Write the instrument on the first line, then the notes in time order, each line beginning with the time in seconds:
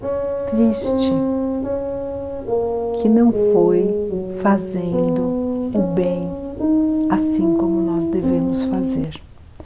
tuba
0.01 C#4
0.83 C4
1.63 C#4
2.47 A#3
3.31 G#3
4.09 F#3
4.91 B3
5.74 C#4
6.59 D#4
7.39 E4
8.22 C4